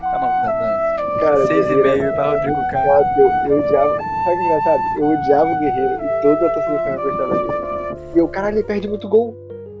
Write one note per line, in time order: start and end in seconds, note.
0.00 0.47 F#5
0.47 0.97 E5
0.97 1.97 D5
2.00 2.47 E5
2.47 2.72 F#5
2.73 2.98 G5
2.98 3.48 F#5
3.48 3.98 D5
3.98 4.98 A5
4.99 5.98 F#5
5.98 6.97 E5
6.97 7.97 D5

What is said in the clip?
Tá maluco? Exatamente. Cara, Seis e Guerreiro meio é pra Rodrigo Caio. Nossa, eu, eu odiava. Sabe o que é engraçado? Eu odiava o Guerreiro e toda a torcida do Flamengo gostava dele. E o cara ele perde muito gol.